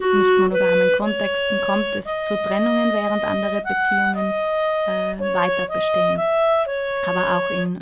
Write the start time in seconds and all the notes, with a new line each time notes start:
0.00 F#4
0.51 B4
1.02 C#5
2.04 D#5
3.64 F#5
4.14 D#5
5.19 C#5
5.68 D#5
6.17 E5
6.66 C#5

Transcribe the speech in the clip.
nicht monogamen Kontexten kommt es zu Trennungen, während andere Beziehungen äh, weiter bestehen. Aber auch in